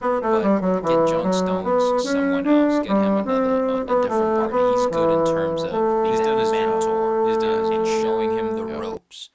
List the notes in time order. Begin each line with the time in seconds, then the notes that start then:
0.01 B3
0.22 A3
0.42 G3
0.60 F#3
0.81 E3
1.22 F#3
1.63 B3
2.03 C#4
2.44 D4
2.87 G3
3.24 C4
3.87 B3
4.08 A3
4.50 B3
4.90 E3
5.70 A3